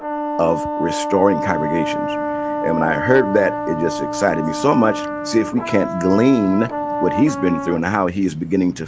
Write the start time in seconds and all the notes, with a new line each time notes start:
0.00 D4
5.60 E4
6.70 D4
7.25 C#4